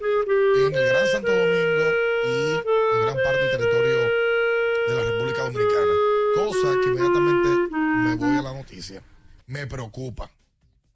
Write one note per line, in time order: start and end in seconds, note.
0.00 0.24 G#4
0.25 0.71 G4
0.71 1.19 C5
1.22 2.64 A#4
2.64 3.12 A4
3.13 3.59 C5
3.59 5.51 A#4
5.54 6.49 G#4
6.49 6.96 F#4
6.96 7.68 F4
7.69 8.17 D#4
8.17 8.41 D4